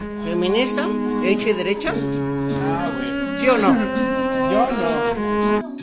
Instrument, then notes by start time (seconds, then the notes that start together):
cello
0.00 G#3
1.87 C#3
2.79 C#4
3.75 C4
4.69 A#3
5.16 G#3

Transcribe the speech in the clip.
feminista, hecha y derecha? No, güey. ¿Sí o no? Yo no.